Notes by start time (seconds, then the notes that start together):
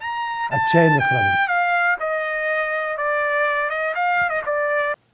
0.00 A#5
0.51 A5
0.99 G5
1.48 F5
1.99 D#5
2.97 D5
3.69 D#5
3.95 F5
4.29 D#5
4.46 D5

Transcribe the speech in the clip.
отчаянной храбрости?